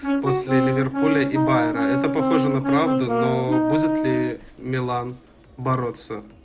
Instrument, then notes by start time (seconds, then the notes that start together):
saxophone
0.00 C#4
0.22 F#4
0.45 C4
0.91 C#4
1.31 D#4
1.73 C#4
2.17 C4
2.61 C#4
2.83 C4
3.06 A#3
3.48 D#4